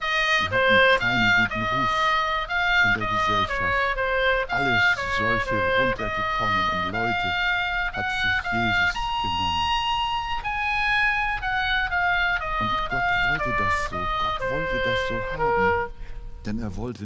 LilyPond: \new Staff \with { instrumentName = "oboe" } { \time 4/4 \tempo 4 = 121 dis''4 c''4 f''4 dis''4~ | dis''4 f''4 dis''4 cis''4 | c''4 f''4 cis''4 c''4 | dis''2 f''2 |
fis''4 f''4 ais''2~ | ais''4 gis''2 fis''4 | f''4 dis''4 f''4 d''4 | dis''4 c''2 ais'4 | }